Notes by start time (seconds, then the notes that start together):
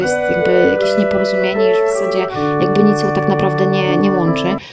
0.00 B3 B4 D5 F#5
0.37 A3
0.76 G3 E5
1.54 A3 A4 C#5
1.94 G4
2.30 D3 F#4 A4 D5
3.85 D4
4.23 C4 E4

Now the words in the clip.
jest jakby jakieś nieporozumienie i że w zasadzie jakby nic ją tak naprawdę nie, nie łączy.